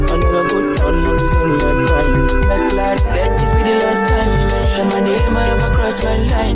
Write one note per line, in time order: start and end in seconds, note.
0.00 0.79 C#5
0.79 3.19 B4
3.19 4.79 A4
4.81 6.40 B4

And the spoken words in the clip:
I never go down, always in my prime. That class, let this be the last time you mention my name. I ever cross my line.